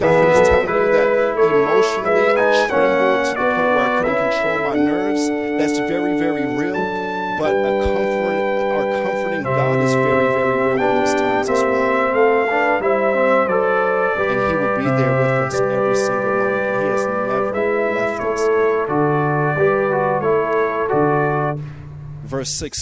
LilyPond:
<<
  \new Staff \with { instrumentName = "trumpet" } { \time 4/4 \tempo 4 = 89 e''4 b'4 cis''4 e''8 gis''8 | fis''4 d''4 e''4 fis''4~ | fis''2 a''4 g''4~ | g''2 e''2 |
g''4 e''4 f''4 e''4 | d''2 e''4 d''4~ | d''2 e''4 cis''4 | d''2 cis''4 d''4 | }
  \new Staff \with { instrumentName = "horn" } { \time 4/4 gis'8 a'8 b'4 a'4 b'4 | cis''4 b'4. a'4.~ | a'2. b'4~ | b'2 g'2~ |
g'2 a'8 b'8 c''4~ | c''4 b'4 c''4 b'4~ | b'2. a'4~ | a'4 b'4 a'2 | }
  \new Staff \with { instrumentName = "trombone" } { \time 4/4 b4 e'2~ e'8 dis'8 | cis'4 fis'4 e'4 d'4~ | d'1~ | d'2 c'2 |
d'4 c'4. d'8 e'8 c'8 | a'4 g'2.~ | g'2 e'2 | fis'4 g'8 fis'8 e'4 fis'4 | }
  \new Staff \with { instrumentName = "tuba" } { \time 4/4 e8 fis8 gis4 a4 gis4 | ais4 b4 cis'4 d'4~ | d'2 fis4 g4~ | g2 c4 c'4 |
b4 ais4 a4 g4 | fis4 g4 c4 g4~ | g2 gis4 a4 | d4 g4 a4 d4 | }
>>